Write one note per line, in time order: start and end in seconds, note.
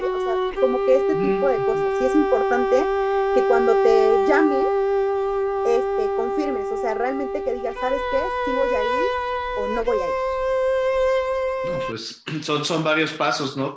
0.00 0.52 F#4
0.55 7.75 G4
7.75 9.82 B4
9.86 11.92 C5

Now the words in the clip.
día, o sea, como que este tipo de cosas. Sí es importante que cuando te llamen, este, confirmes, o sea, realmente que digas, ¿sabes qué? Si voy a ir o no voy a ir. No, pues son, son varios pasos, ¿no?